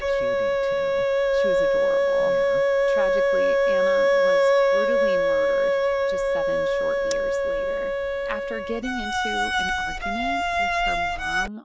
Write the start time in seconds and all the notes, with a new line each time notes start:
0.00 C#5
8.82 F#5
10.01 F5
11.18 F#5